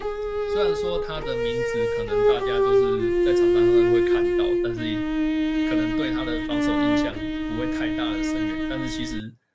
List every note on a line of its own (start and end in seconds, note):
0.00 1.16 G#4
1.21 2.07 A#4
2.07 2.37 G#4
2.39 2.99 G4
2.99 4.76 F4
4.76 6.49 D#4
6.49 7.09 D4
7.15 9.20 D#4